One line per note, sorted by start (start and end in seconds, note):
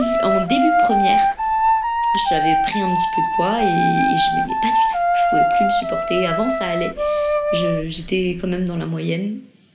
0.00 0.45 E5
0.46 0.88 F5
0.88 1.33 G5
1.37 1.82 A5
1.82 2.25 A#5
2.25 2.69 G5
2.70 3.57 A5
3.57 4.46 G5
4.47 4.92 A5
4.92 5.82 F5
5.82 6.94 E5
6.96 7.85 D5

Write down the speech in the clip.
en début première. J'avais pris un petit peu de poids et, je m'aimais pas du tout. Je pouvais plus me supporter. Avant, ça allait. J'étais quand même dans la moyenne.